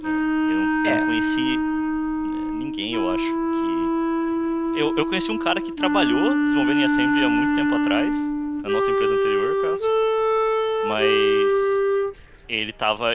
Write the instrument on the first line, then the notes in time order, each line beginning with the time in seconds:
clarinet
0.00 D#4
2.88 E4
5.76 D4
8.65 G4
9.79 A4
10.98 G4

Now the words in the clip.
É, eu, não, eu não é. conheci né, ninguém, eu acho, que. Eu, eu conheci um cara que trabalhou desenvolvendo em Assembly há muito tempo atrás, na nossa empresa anterior, Cássio. Mas ele tava.